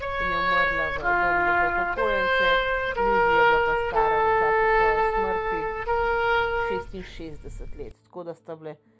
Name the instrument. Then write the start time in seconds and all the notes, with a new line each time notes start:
oboe
0.00 C#5
1.01 F4
1.96 C5
2.95 A#4
3.94 A4
5.86 A#4